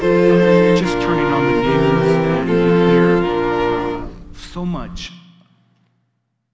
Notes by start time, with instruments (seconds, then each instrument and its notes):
0.00 cello F3, viola F4, violin A4 C5
0.41 viola D#4
0.81 cello A#2, viola D4, violin F4 A#4
1.63 cello E3, viola C4, violin G4
2.42 cello F3, violin F4 A4
3.22 cello A#2, viola D4, violin A#4